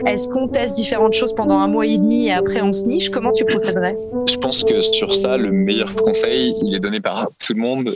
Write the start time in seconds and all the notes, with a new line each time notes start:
0.00 B3
0.50 C#4
0.94 A3
1.43 D4
2.34 G3
3.24 A3
4.12 B3
4.60 A3
5.06 G3
5.94 A3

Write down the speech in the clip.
Est-ce qu'on teste différentes choses pendant un mois et demi et après on se niche Comment tu procéderais? Je pense que sur ça, le meilleur conseil, il est donné par tout le monde,